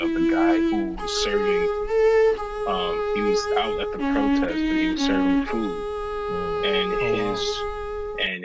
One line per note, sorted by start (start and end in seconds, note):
0.01 0.95 E4
0.98 1.89 G#4
1.89 2.36 A4
2.36 3.99 G#4
3.99 4.46 C#4
4.49 4.96 D#4
4.97 5.44 C#4
5.46 8.27 G#4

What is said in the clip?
of the guy who was serving. Um, he was out at the protest, but he was serving food, Mm. and Oh, wow. his and